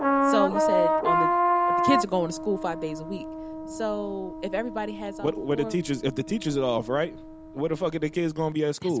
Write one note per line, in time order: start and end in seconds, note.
0.00 0.50 C#4
0.53 1.03 D#4
1.04 2.04 F4
2.04 8.52 D#4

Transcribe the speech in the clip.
So you said on the but the kids are going to school five days a week. So if everybody has all What, what the teachers? If the teachers are off, right? Where the fuck are the kids going to be at That's school?